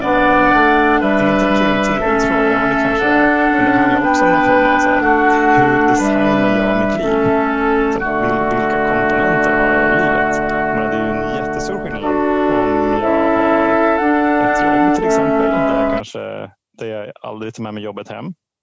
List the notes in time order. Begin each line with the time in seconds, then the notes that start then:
0.00 B3 D4 D5 F#5
0.53 A3
1.00 G3 B4 E5
1.99 A3 C#4 A4
2.99 D4 F#5
3.51 C#4
4.00 B3 B4 G5
4.99 A3 F#4 F#5
5.97 G3 B4 E5
7.00 A3 C#4 A4
7.50 D5
7.99 D3 A3 F#4
12.01 D4 F#4 A4
13.00 C#4 E4 E5
13.97 D4 F#5
14.99 A3 C#4 E5
15.49 G#3 B4